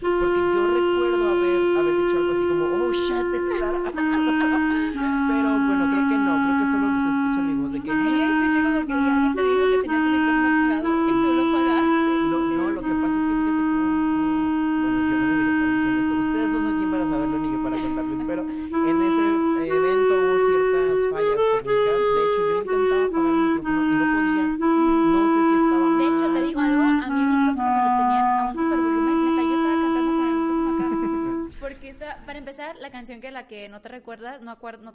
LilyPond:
\new Staff \with { instrumentName = "clarinet" } { \time 4/4 \tempo 4 = 61 f'1 | dis'4 cis'2. | dis'4 cis'8 fis'8 dis'4 e'4~ | e'4 dis'2.~ |
dis'2. e'4 | fis'4. gis'16 a'16 gis'4 fis'8 e'8 | dis'4 e'2 d'8 cis'8 | b4 e'2. | }